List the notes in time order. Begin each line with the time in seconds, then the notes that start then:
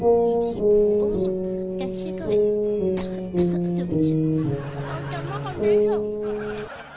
0.00 A#3
0.57 G#3
1.13 F#3
2.25 G#3
2.78 F#3
3.33 F3
3.91 D#3
4.43 C#3
5.59 G#3